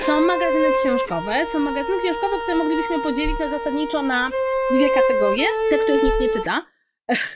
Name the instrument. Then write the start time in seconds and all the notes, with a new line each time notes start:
violin
0.00 C5
1.09 A#4
4.30 C5
5.37 A4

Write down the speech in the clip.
Są magazyny książkowe. Są magazyny książkowe, które moglibyśmy podzielić na zasadniczo na dwie kategorie. Te, których nikt nie czyta.